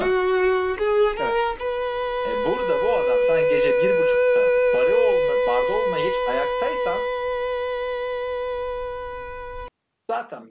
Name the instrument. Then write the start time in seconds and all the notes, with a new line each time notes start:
violin
0.00 F#4
0.78 G#4
1.16 A#4
1.59 B4